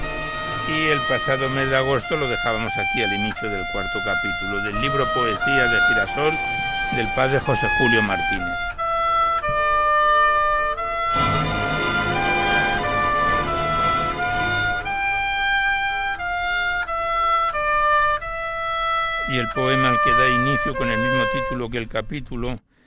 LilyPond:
\new Staff \with { instrumentName = "oboe" } { \time 4/4 \tempo 4 = 89 dis''2. f''4 | g''4 f''2 dis''4 | f''4 g''2 gis''4 | g''8 f''8 e''4 d''2 |
e''4 f''4 g''4 d''4 | e''4 f''4 g''2 | f''4 e''4 d''4 e''4~ | e''4 d''4.~ d''16 c''4~ c''16 | }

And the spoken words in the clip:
y el pasado mes de agosto lo dejábamos aquí al inicio del cuarto capítulo del libro Poesías de Girasol del padre José Julio Martínez. Y el poema al que da inicio con el mismo título que el capítulo